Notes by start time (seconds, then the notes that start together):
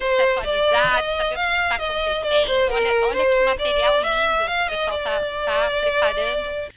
0.00 C5
0.44 D5
0.90 D#5
1.35 F5
1.78 D#5
2.23 D5
2.47 C5
2.69 A#4
3.12 C5
3.58 D5
4.03 E5
4.48 F5
4.68 D#5
4.90 D5